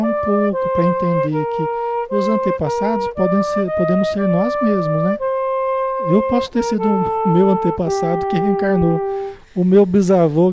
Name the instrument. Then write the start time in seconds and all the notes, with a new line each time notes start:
saxophone
0.00 D5
0.51 C5
1.29 A#4
2.08 C5
2.61 A#4
3.14 D5
3.65 D#5
4.16 D5
5.18 C5
6.53 A#4
6.75 A4
7.82 G4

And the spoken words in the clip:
um pouco para entender que os antepassados podem ser, podemos ser nós mesmos, né? Eu posso ter sido o meu antepassado que reencarnou, o meu bisavô